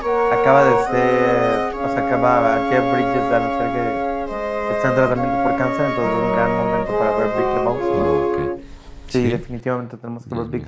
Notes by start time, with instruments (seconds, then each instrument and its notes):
0.00 bassoon A#3, saxophone A#4, viola C#5, flute F#5
0.84 bassoon C4, saxophone G#4, viola D#5
1.72 bassoon C#4, viola C#5, flute F5
4.27 bassoon G#3, viola C5, flute D#5
5.13 bassoon C#4, viola C#5, flute F5
5.59 flute D#5
6.01 bassoon F#3, saxophone A#4
6.86 bassoon G#3, saxophone G#4, viola C5
7.30 saxophone F#4
7.68 viola G#4, flute C#5
7.74 bassoon C#3, saxophone F4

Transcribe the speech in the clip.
acaba de ser. O sea, acaba Jeff Bridges de anunciar que está en tratamiento por cáncer, entonces es un gran momento para ver Big Lebowski. Oh, ok. sí, sí. definitivamente tenemos que ver Dios Big.